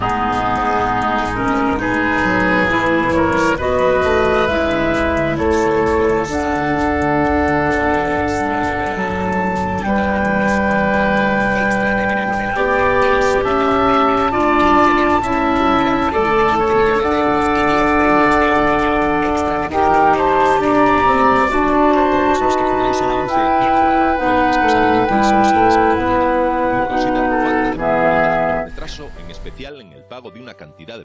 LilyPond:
<<
  \new Staff \with { instrumentName = "flute" } { \time 4/4 \tempo 4 = 67 gis'4. ais'8 b'4. cis''8 | dis''4 e''4 cis''4 fis''4~ | fis''2 a''4 g''4~ | g''2. a''4~ |
a''2. fis''4~ | fis''2 g''8 a''8 ais''4 | a''2 g''4 fis''4 | g''4 fis''2 e''4 | }
  \new Staff \with { instrumentName = "oboe" } { \time 4/4 dis'2 gis'4. ais'8 | b'2 a'2~ | a'2. b'4~ | b'2 d''4 e''4 |
d''4 e''4 d''8 cis''8 d''4~ | d''2 ais'8 c''8 d''4~ | d''8 c''8 b'2.~ | b'2~ b'8 a'8 gis'4 | }
  \new Staff \with { instrumentName = "clarinet" } { \time 4/4 b4. cis'8 dis'4 e'4 | fis'4 e'2 d'4~ | d'1~ | d'2 g'2 |
f'4 e'4 a'2~ | a'2 g'2 | fis'2 e'4 dis'4 | e'2 dis'4 b4 | }
  \new Staff \with { instrumentName = "bassoon" } { \time 4/4 gis2~ gis8 fis8 e4 | b8 a8 gis4 a4 d'4~ | d'2 fis4 g4~ | g2 b4 cis'4 |
d'4 cis'4 a4 d'4~ | d'2 dis'4 d'8 c'8 | d'4 dis'4 e'4 b8 a8 | g8 a8 b4 b,4 e4 | }
>>